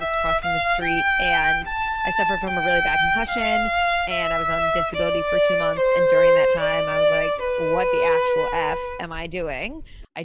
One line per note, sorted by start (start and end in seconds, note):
0.00 0.41 E5
0.42 0.81 F5
0.81 1.63 G5
1.65 2.46 A5
2.46 3.27 G5
3.27 4.09 F5
4.09 4.92 E5
4.94 5.76 D5
5.76 6.58 C5
6.58 7.38 D5
7.38 9.03 B4